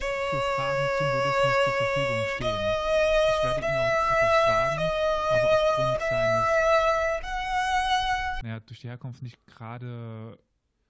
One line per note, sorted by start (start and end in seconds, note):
0.01 2.41 C#5
2.41 3.61 D#5
3.61 4.77 E5
4.77 5.97 D#5
6.00 7.20 E5
7.22 8.41 F#5